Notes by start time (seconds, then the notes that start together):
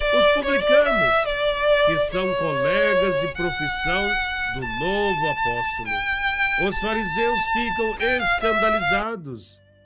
0.00 D5
0.42 C#5
0.61 D5
0.85 E5
1.25 D5
2.11 C#5
3.35 F#5
4.61 A5
5.85 G5
6.71 A5
7.99 G5
8.19 F5
8.40 E5
8.80 F5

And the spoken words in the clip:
os publicanos, que são colegas de profissão do novo apóstolo. Os fariseus ficam escandalizados